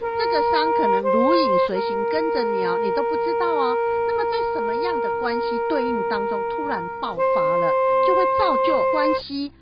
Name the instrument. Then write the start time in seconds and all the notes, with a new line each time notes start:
saxophone
0.00 A#4
1.02 C5
1.71 A#4
7.16 C5